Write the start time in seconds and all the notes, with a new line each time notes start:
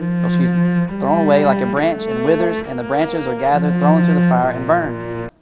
0.00 F3
0.88 G3
1.78 A3
2.64 A#3
3.53 F3
4.42 A#2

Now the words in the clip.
Oh, excuse me. Thrown away like a branch and withers, and the branches are gathered, thrown into the fire, and burned.